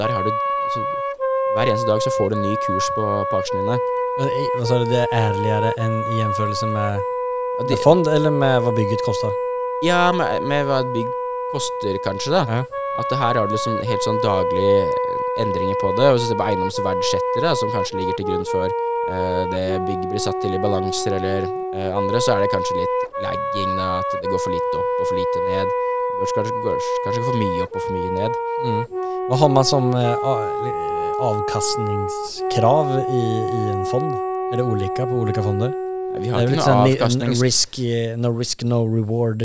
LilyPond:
\new Staff \with { instrumentName = "saxophone" } { \time 4/4 \tempo 4 = 52 cis''4 c''4 cis''4 b'4 | ais'4 cis''4 b'2~ | b'2. cis''4 | b'2 ais'8 b'4 ais'16 gis'16 |
ais'4 fis'2 b'4 | cis''4 b'2. | ais'4 fis'4 gis'2 | fis'1 | }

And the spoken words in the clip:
Der har du så, Hver eneste dag så får du en ny kurs på, på aksjene dine. Hva sa du, det er ærligere enn i jämförelse med, Ja, med fond eller med hva bygget koster? Ja, med, med hva et bygg koster, kanskje, da. Ja. At det her har du liksom helt sånn daglige endringer på det. Og så ser du på eiendomsverdsettere, som kanskje ligger til grunn for eh, det bygget blir satt til i balanser eller eh, andre, så er det kanskje litt lagging, da. At det går for litt opp og for lite ned. Det bør kanskje gå for mye opp og for mye ned. Mm. Hva har man som eh, eh, avkastningskrav i, i en fond? Er det olika på olika fonder? Nei, vi har ikke noe sån avkastnings... risk, eh, no risk, no reward.